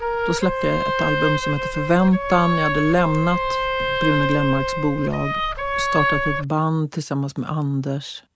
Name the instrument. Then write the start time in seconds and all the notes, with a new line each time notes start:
oboe
0.00 A#4
0.41 C5
2.11 C#5
2.96 C5
5.12 D#5
5.57 C#5